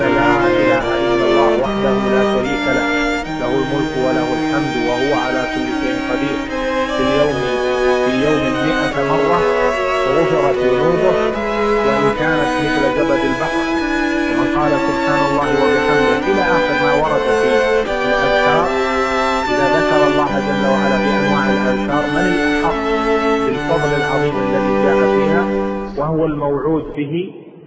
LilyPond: <<
  \new Staff \with { instrumentName = "violin" } { \time 4/4 \tempo 4 = 74 ais'8 c''8 d''4 dis''4 f''4 | g''1 | gis''2~ gis''8 fis''8 e''4~ | e''4 dis''4 e''4 fis''4 |
gis''2 a''4 fis''4 | g''4 fis''4 g''4 a''4~ | a''4 g''2 fis''4 | e''4 fis''4 b'2 | }
  \new Staff \with { instrumentName = "violin" } { \time 4/4 f'4 ais'2.~ | ais'1 | c''8 d''8 dis''2 cis''4~ | cis''4 b'2.~ |
b'2 cis''4 a'4 | b'4 c''4 d''4 e''4 | d''4 b'2 a'4~ | a'2 g'2 | }
  \new Staff \with { instrumentName = "viola" } { \time 4/4 d'8 dis'8 f'4 g'4 d'4 | dis'1~ | dis'4 fis'4 dis'4 gis'4 | fis'2 gis'4 dis'4 |
e'2. d'4~ | d'4 a'4 g'2 | fis'4 d'2. | cis'4 d'2. | }
  \new Staff \with { instrumentName = "cello" } { \time 4/4 ais,4 ais8 a8 g4 ais4 | dis2 dis'4 cis'4 | c'4 b4 c'4 cis'8 b8 | ais4 b8 a8 gis4 b4 |
e'4 d'4 cis'4 c'4 | b4 a4 b4 c'4 | d'4 g2 d'4 | a4 d4 g2 | }
>>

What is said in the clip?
لا إله إلا الله وحده لا شريك له له الملك وله الحمد وهو على كل شيء قدير. في اليوم في يوم مئة مرة غفرت ذنوبه وإن كانت مثل زبد البحر. ومن قال سبحان الله وبحمده إلى آخر ما ورد في الأذكار إذا ذكر الله جل وعلا بأنواع الأذكار من الأحق بالفضل العظيم الذي جاء فيها؟ وهو الموعود به